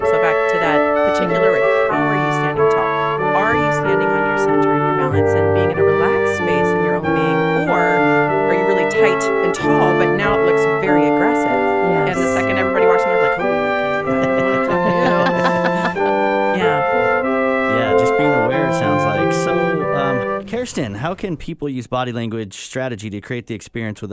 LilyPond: <<
  \new Staff \with { instrumentName = "trumpet" } { \time 4/4 \tempo 4 = 94 e''4. fis''8 e''4 d''4 | cis''4 d''4 ais'4 a'4 | g'4 d''2 g''4 | f''4 e''2 d''4 |
e''4 f''2 e''4 | f''4 g''4 e''4 a''4~ | a''4 g''4 f''4 e''4 | f''4 g''2 d''4 | }
  \new Staff \with { instrumentName = "horn" } { \time 4/4 cis''4 d''4 cis''4 a'4~ | a'2~ a'8 g'4 fis'8 | d'4 ais'4 a'4 ais'4 | a'4 ais'4 a'8 g'8 f'4 |
a'2 g'4 c''4~ | c''4 d''4 c''2~ | c''4 b'4 c''2~ | c''2. b'4 | }
  \new Staff \with { instrumentName = "trombone" } { \time 4/4 a'2~ a'8 g'8 fis'4 | e'4 d'2~ d'8. c'16 | ais4 g'4 d'4 cis'4 | d'2 cis'4 a4 |
cis'4 d'2 g'4 | a'4 g'2 f'4 | e'4 d'4 a'4 g'4 | c'8 d'8 e'8 f'8 g'2 | }
  \new Staff \with { instrumentName = "tuba" } { \time 4/4 a4 d'4 a4 d4 | a4 fis8 d8 g4 d4 | g,4 g4 f4 e4 | f8 d8 g4 a4 d4 |
a4 d'4 b4 c'4 | a4 b4 c'4 f4~ | f4 g4 a8 b8 c'4 | a4 e8 d8 e8 f8 g4 | }
>>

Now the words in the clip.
So back to that particular word, how are you standing tall? Are you standing on your center and your balance and being in a relaxed space in your own being? Or are you really tight and tall, but now it looks very aggressive? Yes. And the second everybody walks in, they're like, oh, okay, I don't want to talk to you. yeah. Yeah, just being aware, it sounds like. So, um, Kirsten, how can people use body language strategy to create the experience with